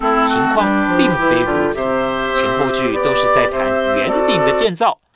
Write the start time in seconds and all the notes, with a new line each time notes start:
0.00 A3 C4 E4 A4
0.29 F#4
0.55 G3 D4 G4 B4
0.87 F3
1.17 E3 E4
1.44 D3 F4
1.73 C3 G4 C5 E5
2.33 C4
2.92 B3 D5
3.51 C4 C5 E5
4.07 F#4 A4 D5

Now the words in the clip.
情况并非如此。前后句都是在谈圆顶的建造，